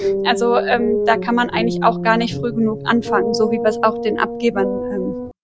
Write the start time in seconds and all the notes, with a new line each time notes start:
0.00 G3
0.77 G#3
1.13 F#3
1.53 F3
2.31 C#3
3.04 A#3
4.54 B3